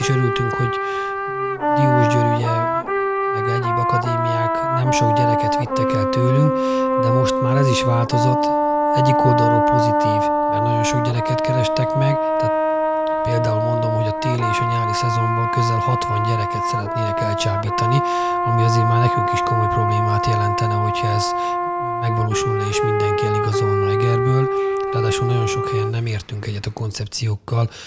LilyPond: \new Staff \with { instrumentName = "trombone" } { \time 4/4 \tempo 4 = 74 g'2 d'4 e'8 g'8~ | g'8 f'8 e'4 d'4 c'4~ | c'2 d'2~ | d'4.~ d'16 dis'2~ dis'16~ |
dis'4.~ dis'16 f'2~ f'16~ | f'8. e'4 f'2~ f'16~ | f'2.~ f'8 g'8 | gis'4 g'2. | }